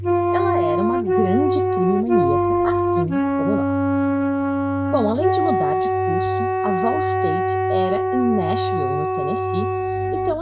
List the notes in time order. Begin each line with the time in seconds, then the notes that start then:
0.00 F4
1.03 F#4
2.04 F4
3.06 C#4
5.15 F#4